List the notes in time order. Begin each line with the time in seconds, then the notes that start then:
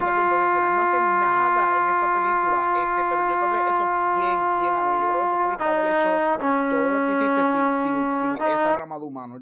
0.00 F4
5.59 D#4
6.39 C#4
8.39 D#4